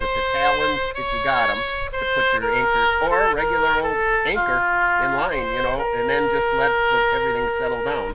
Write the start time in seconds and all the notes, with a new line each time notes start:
0.00 C5
0.94 C#5
1.92 C5
2.41 A#4
3.10 A4
3.37 A#4
3.82 A4
4.35 F4
5.30 C5
5.77 A#4